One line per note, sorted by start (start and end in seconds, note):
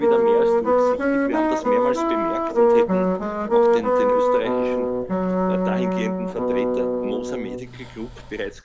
0.00 0.63 A#3
0.63 0.95 B3
0.98 1.30 C#4
1.31 1.62 D#4
1.62 1.94 B3
1.94 2.54 E4
2.54 2.86 A#3
2.87 3.18 F#3
3.18 3.49 G#3
3.49 3.80 A#3
3.82 4.42 B3
4.42 5.05 B2
5.09 6.35 F#3
6.35 7.61 B2